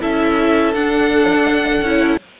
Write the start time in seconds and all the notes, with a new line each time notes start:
0.00 C#4 E4 A4 E5
0.73 D4 F#5
1.81 C#4 E4